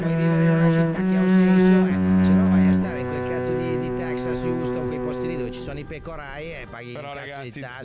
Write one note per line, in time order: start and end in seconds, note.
0.00 0.94 E3
0.96 1.89 F#3
1.89 2.83 F#2
2.84 5.65 B2